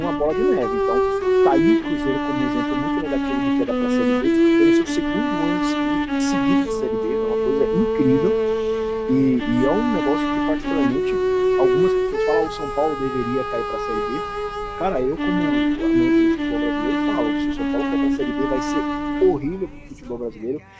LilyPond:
\new Staff \with { instrumentName = "viola" } { \time 4/4 \tempo 4 = 99 d'8 fis'8 g'4 fis'8 e'8 d'4~ | d'4 cis'4 b4 e'4 | d'2 cis'4 a4~ | a2.~ a8 d'8~ |
d'4. cis'8 fis'2 | a'8 gis'2.~ gis'8~ | gis'4 d'4 e'4 d'4~ | d'4 cis'4 d'2 | }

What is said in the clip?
uma bola de neve. Então, tá aí o Cruzeiro como exemplo muito negativo de queda pra Série B, disputando o seu segundo ano seguido, seguido de Série B. É uma coisa incrível. E, e, é um negócio que, particularmente, algumas pessoas falam, ah, o São Paulo deveria cair para a Série B. Cara, eu como amante do futebol brasileiro falo, se o São Paulo cair para a Série B vai ser horrível para o futebol brasileiro,